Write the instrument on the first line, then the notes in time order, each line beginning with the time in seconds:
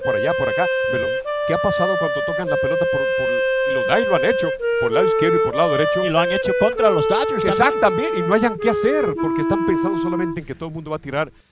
clarinet
0.00 C5
1.24 D5
2.44 C5
4.59 A#4
4.90 A4
5.51 D5
6.13 C5
6.43 B4
6.75 A4
8.57 G#4
9.15 E4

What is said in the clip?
por allá, por acá. me lo- Ujú. ¿Qué ha pasado cuando tocan la pelota por, por y los Dodgers lo han hecho por el lado izquierdo y por el lado derecho? Y lo han hecho contra los Dodgers también. también y no hayan qué hacer porque están pensando solamente en que todo el mundo va a tirar